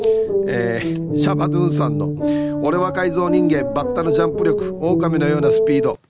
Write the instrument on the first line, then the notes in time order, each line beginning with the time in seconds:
tuba
0.00 A3
0.28 G3
0.55 F#3
0.80 E3
1.09 D3
2.19 D4
2.72 C#4
3.26 D4
3.54 C#4
3.81 B3
4.04 A3
4.33 G#3
4.57 F#3
4.87 E3
5.40 A3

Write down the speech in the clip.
えー、シャバドゥンさんの、俺は改造人間、バッタのジャンプ力、狼のようなスピード。